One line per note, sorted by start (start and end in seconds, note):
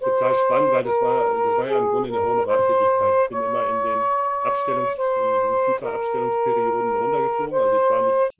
0.00 0.83 C5
0.83 1.64 A#4
1.64 2.06 G#4
2.08 2.46 A#4
2.46 3.29 C5
3.30 4.96 C#5
4.96 5.80 C5
5.82 7.49 A#4
7.50 8.30 C5